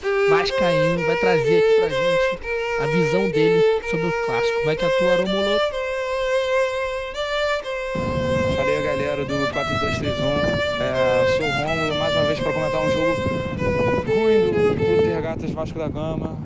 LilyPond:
\new Staff \with { instrumentName = "violin" } { \time 4/4 \tempo 4 = 126 g'4 c''4 ais'4 a'4 | c''4 ais'2 a'4 | ais'2 c''4 d''4 | c''2. d''4 |
c''2.~ c''8 d''8 | e''4 d''2 c''4 | f''8 e''8 d''4 c''2~ | c''8 b'4 a'4 gis'8 a'4 | }